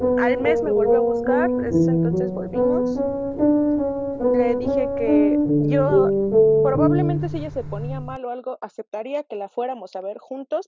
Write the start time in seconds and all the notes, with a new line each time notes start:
0.00 B3
0.43 A#3
0.64 G#3
0.85 A#3
1.25 B3
1.71 E3
2.11 F#3
2.54 B3
2.95 C#4
3.39 D4
3.77 C#4
4.20 B3
4.65 C#4
5.06 D4
5.45 D3
5.90 G3
6.31 A3
6.74 D3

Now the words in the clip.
Al mes me volvió a buscar, desde ese entonces volvimos. Le dije que yo probablemente si ella se ponía mal o algo, aceptaría que la fuéramos a ver juntos,